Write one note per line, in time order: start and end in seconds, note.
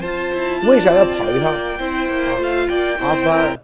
0.00 1.78 F4
0.00 0.33 F4
0.00 0.59 C5
0.00 1.18 A5
0.33 0.62 E4
0.62 0.88 D4
0.62 1.79 D5
0.88 1.17 C4
1.22 1.79 A#3
1.22 2.39 G5
1.79 2.08 C4
1.79 2.36 E4
1.79 2.67 C5
2.08 2.37 A#3
2.36 2.67 A3
2.36 2.95 F4
2.42 2.68 F5
2.68 2.99 A#3
2.68 2.98 D5
2.68 3.55 G5
2.97 3.55 C4
2.97 3.55 E4
2.97 3.28 C5
3.28 3.55 A#4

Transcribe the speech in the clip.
为啥要跑一趟？啊，阿富汗